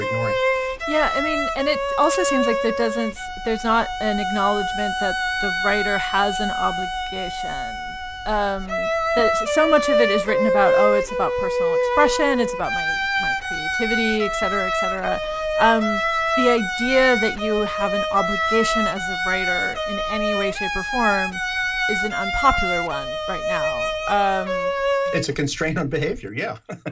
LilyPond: \new Staff \with { instrumentName = "violin" } { \time 4/4 \tempo 4 = 76 c''4 e''4 cis''2 | fis''1~ | fis''2. e''4 | d''4 c''4 b'2 |
g''4 fis''4 e''4 dis''4 | e''4 fis''4 dis''4 e''4 | fis''4 dis''4 gis''4 fis''4 | f''4 dis''2 cis''4 | }